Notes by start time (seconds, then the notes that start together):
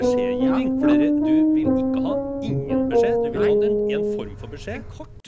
0.00 B3
0.38 C4
0.81 D4
1.20 D#4
1.65 C4
2.07 C#4
2.47 C#3
2.69 C4
2.91 A#3
3.35 G#3